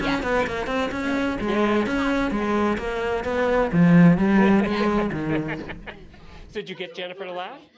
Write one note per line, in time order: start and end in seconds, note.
0.00 0.22 C#4
0.22 0.46 B3
0.46 0.66 A#3
0.66 0.90 C4
0.91 1.38 C#4
1.40 1.86 G#3
1.86 2.30 C#4
2.30 2.77 G#3
2.78 3.24 A#3
3.24 3.71 B3
3.72 4.17 F3
4.17 4.63 G3
4.64 5.10 G#3
5.12 5.58 D#3